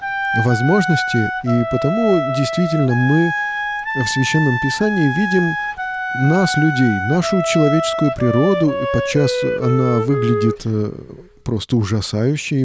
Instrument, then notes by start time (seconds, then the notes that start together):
clarinet
0.00 G5
0.47 F#5
1.45 E5
2.88 G#5
3.84 A5
4.79 G#5
5.76 F#5
7.20 E5
8.17 D5
8.65 C#5
9.13 B4
9.60 A4
10.07 G#4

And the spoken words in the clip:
возможности, и потому действительно мы в Священном Писании видим нас, людей, нашу человеческую природу, и подчас она выглядит э, просто ужасающей.